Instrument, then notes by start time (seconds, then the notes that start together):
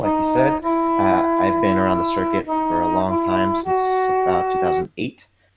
saxophone
0.00 D#4
0.60 E4
2.44 D#4
3.05 E4
3.62 F#4